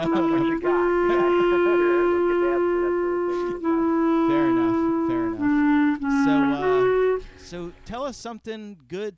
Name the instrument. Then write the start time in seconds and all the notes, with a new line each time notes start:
clarinet
0.00 E4
0.61 F4
3.60 E4
5.37 D4
5.99 C#4
6.58 F#4